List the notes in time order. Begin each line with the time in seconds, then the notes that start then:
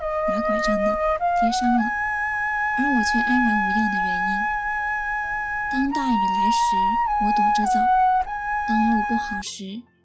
0.00 D#5
1.19 F5
1.49 F#5
1.78 G#5
5.90 A#5
7.06 G#5
7.64 F#5
8.25 G#5